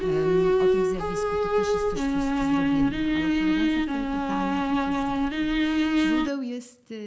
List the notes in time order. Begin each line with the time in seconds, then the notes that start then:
0.00 F#4
0.99 G#4
1.96 C#4
2.91 D#4
3.87 C#4
5.31 D#4